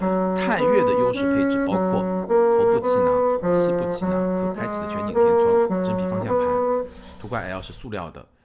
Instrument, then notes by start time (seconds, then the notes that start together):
bassoon
0.00 F#3
0.56 B3
1.13 C#4
1.70 F#3
2.28 A#3
2.81 B3
3.42 F3
4.00 F#3
4.55 G#3
5.13 A#3
5.68 F#3
6.26 B3